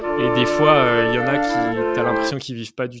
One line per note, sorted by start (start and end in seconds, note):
0.00 1.18 D3
0.00 1.15 F4
0.00 2.01 A4
0.00 1.14 D5
1.16 1.45 D4
1.16 1.72 D4
1.16 1.74 F5
1.45 1.74 E4
1.72 2.29 A3
1.72 2.05 F4
1.72 2.31 C5
2.01 2.31 E4
2.01 2.30 G4